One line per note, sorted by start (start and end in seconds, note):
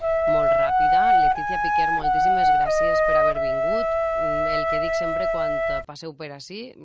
0.00 0.66 E5
0.66 1.33 F#5
1.34 2.00 G#5
2.01 2.65 F#5
2.65 3.32 D#5
3.33 5.83 E5